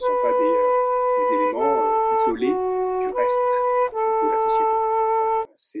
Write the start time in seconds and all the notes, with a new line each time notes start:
0.00 B4
1.55 A4
2.37 F#4
3.12 B4
3.91 A4